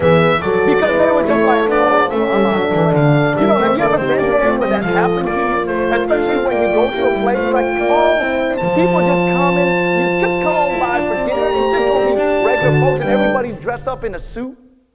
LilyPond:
<<
  \new Staff \with { instrumentName = "oboe" } { \time 4/4 \tempo 4 = 143 e''4 d''2 cis''4 | d''4 e''2 f''4 | e''4 d''8 c''8 d''4 dis''8 f''8 | dis''8 d''4 c''4 f''4 g''8~ |
g''4. f''8 g''2~ | g''8 a''2.~ a''8~ | a''2. ais''4~ | ais''4 a''2 g''4 | }
  \new Staff \with { instrumentName = "horn" } { \time 4/4 gis'4 a'4 b'4 a'4~ | a'8 gis'8 a'2. | ais'4 a'8 g'4 f'8 g'8 a'8~ | a'8 ais'4 c''8 ais'8 a'4 d''8~ |
d''8 g'4 c''4 d''4 c''8~ | c''1~ | c''2 d''4. c''8 | d''2~ d''8 c''8 b'4 | }
  \new Staff \with { instrumentName = "horn" } { \time 4/4 b4 fis'4 e'2 | d'4 cis'4 d'2~ | d'8 c'8 d'8 dis'8 d'8 c'4 f'8~ | f'1~ |
f'8 e'4 f'2 e'8~ | e'8 f'2.~ f'8~ | f'2. g'4~ | g'2 fis'4 d'4 | }
  \new Staff \with { instrumentName = "double bass" } { \time 4/4 e4 fis4 gis4 a4 | b4 a8 g8 fis8 e8 d4 | g8 a8 ais8 c'8 ais8 a8 g8 f8~ | f8 ais4 a4 d'8 c'8 ais8 |
a8 ais8 g8 a4 ais4 c'8~ | c'8 f2.~ f8~ | f4 f'8 e'8 d'8 c'8 ais8 a8 | ais8 c'8 d'4 d4 g4 | }
>>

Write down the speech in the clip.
Because they were just like, oh, I'm out of place. You know, have you ever been there where that happened to you? Especially when you go to a place and like, oh, it, people just come in, you just come on by for dinner. It's just to be regular folks and everybody's dressed up in a suit.